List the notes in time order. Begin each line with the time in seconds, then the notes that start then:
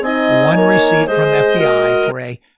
0.00 C4 D#4 D#5 G#5
0.55 A#3 C#5
1.06 G#3 G#4 C5 D#5
1.57 F#4 A#4